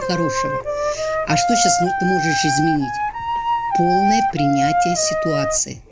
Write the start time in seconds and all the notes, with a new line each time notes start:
0.00 C5
0.64 D5
0.95 D#5
1.27 F5
1.84 G5
2.80 G#5
3.13 A#5
3.71 G5
4.36 F5
4.95 D#5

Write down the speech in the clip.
хорошего. А что сейчас ну, ты можешь изменить? Полное принятие ситуации.